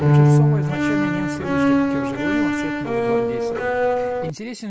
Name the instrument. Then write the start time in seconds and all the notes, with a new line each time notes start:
double bass
0.00 D3
0.69 D4
1.43 C#4
2.15 D4
2.85 A#3
3.58 B3